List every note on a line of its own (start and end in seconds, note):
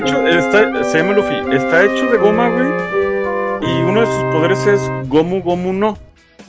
0.00 0.75 C4
0.00 0.70 G#4
0.00 0.72 C5
0.00 0.72 F5
0.70 1.45 B3
0.70 2.15 G4
0.70 1.43 D5
0.70 1.44 G5
1.43 2.17 C4
1.43 2.87 C5
1.43 1.81 F5
1.81 2.16 D#5
2.16 2.89 F3
2.16 2.90 G#4
2.16 3.61 D5
2.90 3.63 G3
2.90 3.24 G4
2.90 3.62 B4
3.24 3.60 F4
3.61 5.09 C3
3.61 5.06 D#4
3.61 5.08 G4
3.61 5.07 C5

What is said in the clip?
hecho, está, se llama Luffy. Está hecho de goma, güey. Y uno de sus poderes es Gomu Gomu no.